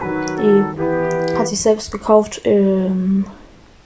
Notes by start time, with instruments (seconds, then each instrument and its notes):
0.00 tuba D#3, trombone F#3, horn F#4, trumpet B4
0.37 trumpet A4
0.75 tuba E3, trombone B3, horn E4, trumpet G4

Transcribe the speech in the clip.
die hat sich selbst gekauft ähm,